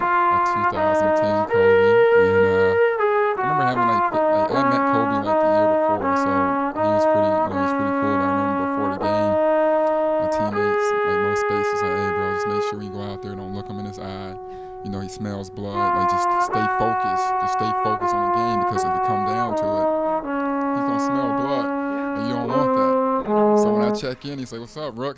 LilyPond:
\new Staff \with { instrumentName = "trombone" } { \time 4/4 \tempo 4 = 80 f'4 dis'4 ais'2 | gis'8 fis'8 f'8 dis'8 cis'4 dis'4 | cis'4 dis'4 cis'2 | dis'2 gis'2~ |
gis'4 fis'2.~ | fis'4 f'4 fis'2 | f'4 fis'4 dis'4 cis'4~ | cis'2 c'4 gis4 | }